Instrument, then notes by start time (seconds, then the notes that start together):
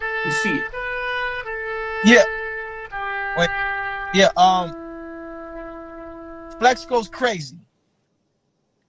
oboe
0.00 A4
0.73 B4
1.44 A4
2.91 G4
4.34 E4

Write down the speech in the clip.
we see it. Yeah. Wait. Yeah, um, Flex goes crazy.